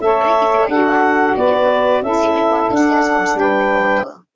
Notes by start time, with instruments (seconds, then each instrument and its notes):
0.00 tuba A3, saxophone A4 C#5, clarinet E5
0.67 tuba D4, saxophone F#4 A4, clarinet F#5
1.36 tuba B3, saxophone B4, clarinet D5
2.02 tuba C#4, saxophone E4 A4, clarinet E5
2.70 tuba D4, saxophone D4, clarinet F#5
3.34 tuba G3, saxophone B4, clarinet G5